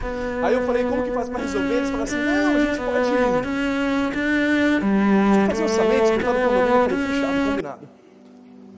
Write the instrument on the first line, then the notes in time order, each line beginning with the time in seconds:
cello
0.01 B3
1.38 C#4
2.09 D4
2.77 B3
3.43 C#4
4.14 D4
4.81 G3
5.51 A3
6.22 B3
6.90 C#4